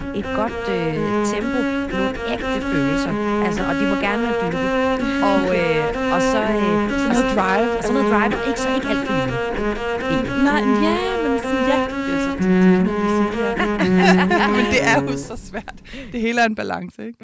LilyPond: \new Staff \with { instrumentName = "cello" } { \time 4/4 \tempo 4 = 126 cis'8 c'8 ais4 gis4 cis'4 | c'8 ais8 c'8 cis'4 gis4 cis'8~ | cis'8 ais4 c'4 cis'4 ais8~ | ais8 c'4 gis4 cis'8 c'8 ais8~ |
ais8 gis4 ais8 c'8 cis'8 c'8 ais8 | gis8 ais8 c'8 cis'8 gis4 ais4 | c'4 cis'4 fis4 gis4 | ais8 gis8 fis4 gis4 cis4 | }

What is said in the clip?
Et godt øh, tempo, nogle ægte følelser, altså, og de må gerne være dybe. Og, øh, og så... Øh, Og så noget drive. altså- og så noget driver, ikke så ikke alt for julet, egentlig. Nej, ja, men sådan, ja. Altså, det, det kan man vel sige, ja. men det er jo så svært. Det hele er en balance, ikke?